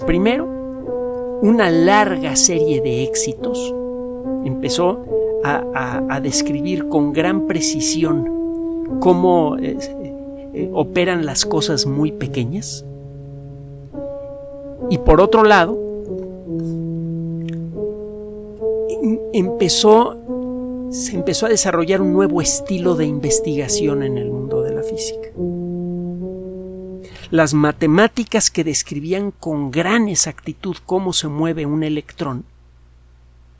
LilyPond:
\new Staff \with { instrumentName = "tuba" } { \time 4/4 \tempo 4 = 71 c'4 b4 c'4 a4 | b4 c'8 b8 a8 b8 c'8 d'8~ | d'8 dis'4 e'4 c'4 cis'8~ | cis'8 fis4 gis4 cis4.~ |
cis8 cis'4 b8 a8 gis8 fis8 e8~ | e4 gis4 a4 ais4 | b4 cis'4 d'8 cis'8 b8 a8 | gis4 a4 f4 fis4 | }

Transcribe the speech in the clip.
Primero, una larga serie de éxitos. Empezó a, describir con gran precisión cómo eh, eh, operan las cosas muy pequeñas. Y por otro lado, empezó se empezó a desarrollar un nuevo estilo de investigación en el mundo de la física. Las matemáticas que describían con gran exactitud cómo se mueve un electrón